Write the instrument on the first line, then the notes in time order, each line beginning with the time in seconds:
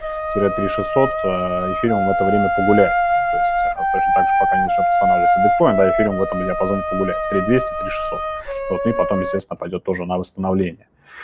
flute
0.00 D#5
1.87 F5
3.75 G5
4.67 F5
5.62 E5
6.09 D#5
8.45 C#5